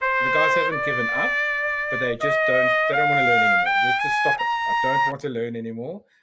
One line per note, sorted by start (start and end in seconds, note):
0.01 0.70 C5
0.70 2.17 D5
2.20 2.92 D#5
2.92 3.65 F5
3.65 3.99 G5
3.99 4.36 G#5
4.38 5.11 A#5